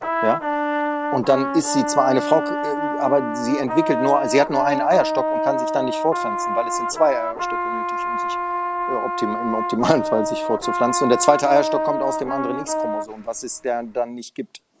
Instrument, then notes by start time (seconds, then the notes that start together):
trombone
0.02 E4
0.41 D4
1.25 C#4
1.63 D4
3.68 D#4
4.50 D4
4.89 D#4
6.11 F4
6.95 E4
7.38 F4
9.79 D#4
10.61 F4
11.43 D#4
12.26 C#4
12.66 D#4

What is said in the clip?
Ja, und dann ist sie zwar eine Frau, äh, aber sie entwickelt nur, sie hat nur einen Eierstock und kann sich dann nicht fortpflanzen, weil es sind zwei Eierstöcke nötig, um sich äh, optim, im optimalen Fall sich fortzupflanzen. Und der zweite Eierstock kommt aus dem anderen X-Chromosom, was es der dann nicht gibt.